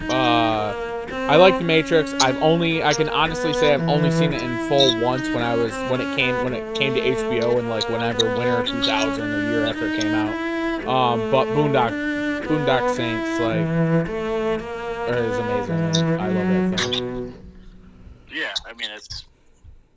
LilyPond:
\new Staff \with { instrumentName = "cello" } { \time 4/4 \tempo 4 = 111 dis'4 ais4 c'4 cis'4~ | cis'4 ais4 b4 e4 | e'4. dis'8 cis'8 c'8 cis'8 b8 | a2 ais4 b4 |
cis'4 d'4 dis'4 e'4 | a2 d'4 b4 | e'4 e4 a4 ais4 | b4 e4 fis4 b,4 | }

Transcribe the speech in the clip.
Uh, I like The Matrix. I've only. I can honestly say I've only seen it in full once when I was when it came when it came to HBO and like whenever winter 2000, a year after it came out. Um, but Boondock Boondock Saints like is amazing, and I love that film. Yeah, I mean it's.